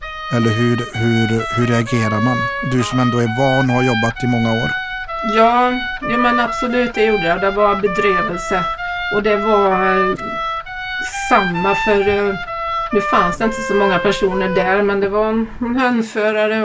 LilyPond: \new Staff \with { instrumentName = "oboe" } { \time 4/4 \tempo 4 = 130 dis''2 fis''4 e''8 dis''8 | cis''2 dis''4 fis''4 | g''4 fis''2 e''4 | fis''4 d''4 e''8 f''8 g''4 |
f''8 e''8 d''4 e''4 f''4 | e''4 d''4 e''4 fis''4 | g''4 a''4 g''8 f''8 e''4 | d''4 c''2 b'4 | }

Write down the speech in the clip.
Eller hur, hur, hur reagerar man? Du som ändå är van och har jobbat i många år. Ja, ja men absolut det gjorde jag. Det var bedrövelse. Och det var samma för eh, nu fanns det inte så många personer där men det var en, en hönförare